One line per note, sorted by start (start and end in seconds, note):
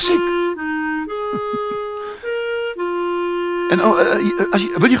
0.02 0.55 F4
0.55 1.06 D#4
1.06 2.16 G#4
2.22 2.76 A#4
2.76 4.95 F4